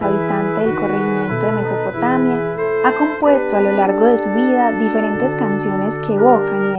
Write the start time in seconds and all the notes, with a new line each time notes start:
0.00 E3 E4 G#4 B4
0.63 D#3 F#4
0.94 G#4
1.27 B2 E4 A4
1.63 D#4
1.92 E3 E4 G#4
2.54 A3 A4 C5
3.23 B3 D4 G4 B4
3.57 C4
3.84 D4 A4
4.52 F#4
5.14 D3
6.11 G3 G4 A#4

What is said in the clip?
habitante del corregimiento de Mesopotamia, ha compuesto a lo largo de su vida diferentes canciones que evocan y